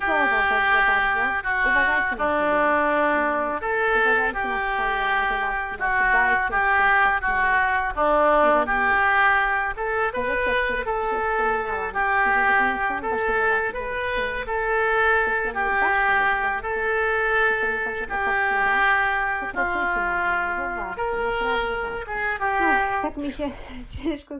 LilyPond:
\new Staff \with { instrumentName = "oboe" } { \time 4/4 \tempo 4 = 83 g'2 fis'4 d'4~ | d'4 a'4 g'2 | fis'4 g'4 fis'4 d'4 | g'4. a'8 b'4 a'4~ |
a'8 g'4. a'4 b'4 | a'4. g'4. a'4~ | a'4 g'2 f'4~ | f'4 ais'4. gis'8 g'4 | }